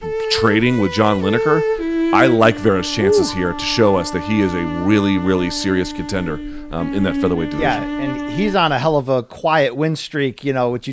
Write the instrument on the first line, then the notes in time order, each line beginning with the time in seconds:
viola
0.01 A4
0.61 B4
1.20 A4
1.78 E4
2.41 D4
6.78 C#4
7.36 D4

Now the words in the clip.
trading with John Lineker. I like Vera's chances Ooh. here to show us that he is a really, really serious contender um, in that featherweight division. Yeah, and he's on a hell of a quiet win streak, you know, which you